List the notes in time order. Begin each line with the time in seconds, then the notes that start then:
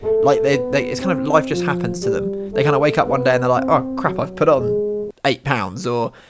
0.02 A3
0.51 B3
1.01 C4
1.51 F3
2.01 G3
2.52 A3
3.04 B3
3.55 C4
4.05 F#3
4.57 G#3